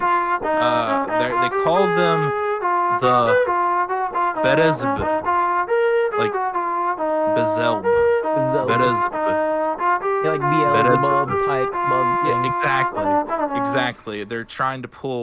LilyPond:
\new Staff \with { instrumentName = "trombone" } { \time 4/4 \tempo 4 = 138 f'4 dis'4 cis'8 dis'8 f'8 g'8 | gis'2 f'4 fis'8 b'8 | f'4 fis'8 f'8 dis'4 cis'8 dis'8 | f'4 ais'4 gis'8 fis'8 f'4 |
dis'2 ais'4 dis'4 | f'4 dis'4. f'8 g'4 | f'2 g'4 f'4~ | f'4.~ f'16 dis'16 d'8 e'16 d'16 cis'4 | }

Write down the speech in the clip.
Uh, they they call them the Berezb, like Bezelb, Berezb. Yeah, like Beelzebub type bug Yeah, things. exactly. Exactly. They're trying to pull